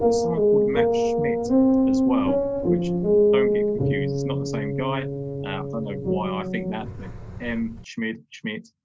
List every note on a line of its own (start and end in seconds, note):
0.00 0.35 A#3
0.35 0.73 G#3
0.74 1.49 A#3
1.49 2.25 C4
2.26 2.64 C#4
2.65 3.02 F3
3.02 3.78 G#3
3.79 6.04 C#3
6.04 6.80 F#3